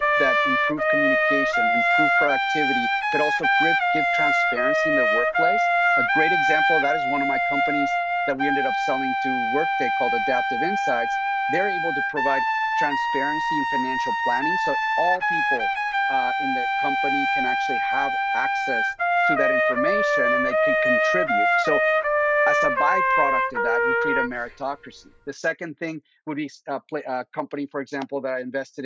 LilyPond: \new Staff \with { instrumentName = "trumpet" } { \time 4/4 \tempo 4 = 79 d''4 dis''4 f''4 g''4 | gis''8 g''8 f''4 dis''4 f''4 | g''4 f''2 g''4~ | g''1 |
a''4 ais''2 a''4 | gis''8 g''16 gis''16 g''2.~ | g''4 f''8 dis''8 d''4 dis''4 | f''8 dis''8 d''4 c''4 ais'4 | }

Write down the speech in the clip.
that improve communication, improve productivity, but also give, give transparency in the workplace. A great example of that is one of my companies that we ended up selling to Workday called Adaptive Insights. They're able to provide transparency in financial planning. So all people uh, in the company can actually have access to that information and they can contribute. So as a byproduct of that, you create a meritocracy. The second thing would be a, uh, play, a company, for example, that I invested